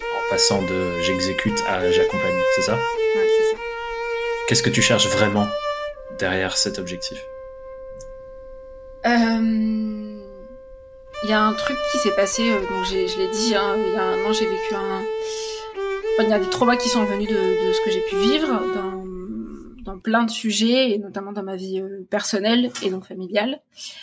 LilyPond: \new Staff \with { instrumentName = "violin" } { \time 4/4 \tempo 4 = 101 ais'4 c''4. ais'8 a'8 c''8~ | c''8 ais'8 a'4 ais'2 | c''4 d''4 c''2~ | c''1~ |
c''2~ c''8. d''4~ d''16~ | d''8. c''8 ais'8 a'2~ a'16~ | a'2~ a'8 g'8 a'8 fis'8 | b'4 a'4. g'8 fis'4 | }